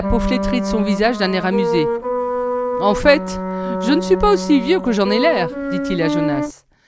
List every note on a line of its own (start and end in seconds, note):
0.00 1.00 G3
1.02 1.50 G#3
1.50 2.00 A#3
2.01 3.01 B3
3.01 5.01 F#3
5.01 5.49 B3
5.49 5.99 C#4
5.99 6.49 D4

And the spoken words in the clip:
peau flétrie de son visage d'un air amusé. En fait, je ne suis pas aussi vieux que j'en ai l'air, dit-il à Jonas.